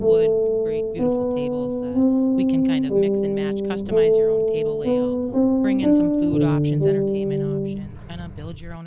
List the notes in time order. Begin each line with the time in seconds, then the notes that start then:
0.00 A3
0.98 B3
1.94 C4
2.89 G3
3.89 A3
4.84 B3
5.33 C4
5.82 D4
6.31 D3
6.79 G3